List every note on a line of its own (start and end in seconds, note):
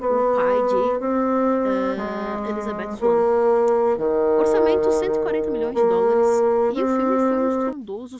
0.00 1.00 B3
1.00 1.96 C4
1.96 2.96 G#3
3.00 3.97 A#3
3.97 5.72 D#3
5.74 6.74 A#3
6.74 7.73 C4